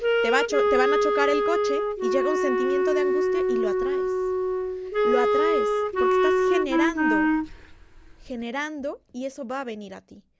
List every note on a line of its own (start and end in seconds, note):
0.00 0.49 A#4
0.49 1.97 G#4
1.97 4.92 F#4
4.92 5.91 G#4
5.93 6.67 F#4
6.67 6.92 E4
6.93 7.42 D#4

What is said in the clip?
te, va te van a chocar el coche y llega un sentimiento de angustia y lo atraes lo atraes porque estás generando, generando y eso va a venir a ti